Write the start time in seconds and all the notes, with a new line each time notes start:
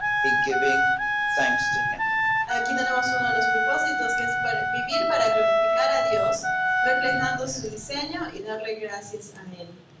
0.00 G#5
0.49 F#5
0.98 G#5
1.97 A5
2.48 F#5
4.90 E5
6.42 F#5